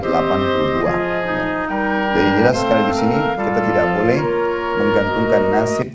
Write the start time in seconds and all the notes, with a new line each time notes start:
0.00 C4 G4 C5 D#5
0.84 F3 F4 G#4
1.24 D#4
1.68 G3 A#4 G5
2.09 D4
2.51 A3 C4 C5 F5
2.95 A#4
3.35 G3 F4 A4
3.76 F3
4.14 A#3 A#4 C#5
5.03 F#4 D#5